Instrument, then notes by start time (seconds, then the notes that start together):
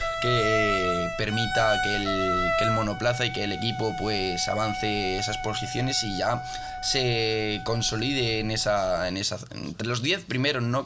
violin
0.00 E5
1.28 F#5
2.05 E5
2.88 F#5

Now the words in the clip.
que permita que el, que el, monoplaza y que el equipo pues avance esas posiciones y ya se consolide en esa, en esa entre los 10 primeros, ¿no?